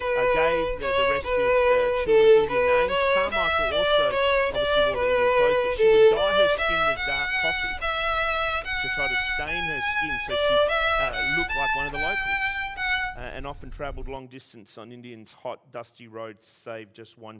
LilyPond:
\new Staff \with { instrumentName = "violin" } { \time 4/4 \tempo 4 = 146 b'2 cis''4 b'4~ | b'4 a'4 b'4 cis''4 | e''4 d''4 cis''4 d''4 | b'2 a'4 d''4 |
e''4 fis''2 e''4~ | e''4 fis''2 gis''4~ | gis''4 d''4 e''4 fis''4 | a''4 g''2 fis''4 | }